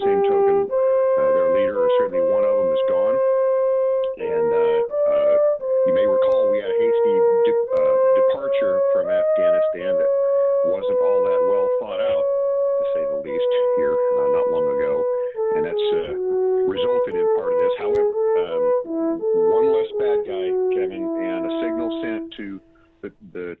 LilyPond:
\new Staff \with { instrumentName = "horn" } { \time 4/4 \tempo 4 = 86 g'4 c''4. b'8 c''4~ | c''2 ais'4 d''4 | c''4. ais'4. c''4 | cis''4 dis''4 cis''4. b'8~ |
b'4 cis''2 b'4~ | b'2 a'8 gis'8 fis'4 | b'8 a'8 b'8 gis'8 a'8 b'8 e'8 a'8~ | a'8 gis'8 fis'4 e'2 | }